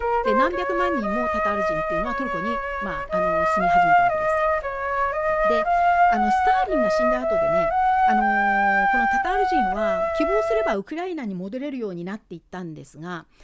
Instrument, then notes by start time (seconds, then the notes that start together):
flute
0.00 A#4
0.23 C5
0.52 C#5
1.02 D#5
2.04 C#5
3.09 D#5
3.60 F5
4.09 D#5
4.62 C#5
5.13 D#5
5.64 F5
6.14 F#5
6.67 D#5
7.21 E5
7.70 F#5
8.20 G5
9.23 F#5
9.75 E5